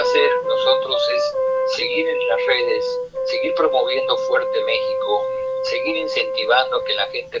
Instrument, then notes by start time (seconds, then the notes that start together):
horn
0.00 B4
0.42 C5
0.91 D5
1.33 C5
1.78 B4
3.13 C5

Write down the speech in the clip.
hacer nosotros es seguir en las redes, seguir promoviendo fuerte México, seguir incentivando que la gente